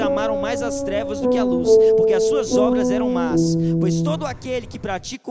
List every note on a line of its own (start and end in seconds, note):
0.00 1.22 C#4
1.22 1.63 B3
1.64 2.47 A3
2.50 3.29 B3
3.29 4.11 E3